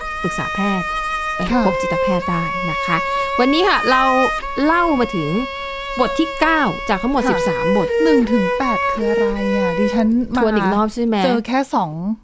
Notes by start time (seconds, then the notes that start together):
0.00 D#5
1.50 C5
2.20 C#5
3.66 D#5
4.41 C#5
7.17 B4
7.88 A#4
8.26 B4
8.61 C#5
8.99 A#4
9.35 B4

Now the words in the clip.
ปรึกษาแพทย์ไปค่ะพบจิตแพทย์ได้นะคะวันนี้ค่ะเราเล่ามาถึง บทที่ 9 จากทั้งหมด 13 บทหนึ่งถึงแปดคืออะไรอะ ดิฉันมาทวนอีกรอบใช่ไหมเจอแค่สอง